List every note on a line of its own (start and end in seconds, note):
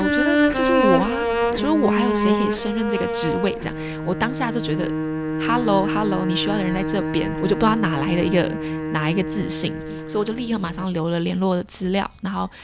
0.00 0.52 D4
0.52 1.02 C4
1.02 1.53 A#3
1.58 2.57 G#3
2.57 3.60 A#3
3.62 10.84 D#3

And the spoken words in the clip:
我觉得就是我啊，除了我还有谁可以胜任这个职位？这样我当下就觉得。Hello，Hello，你需要的人在这边，我就不知道哪来的一个 哪一个自信，所以我就立刻马上留了联络的资料，然后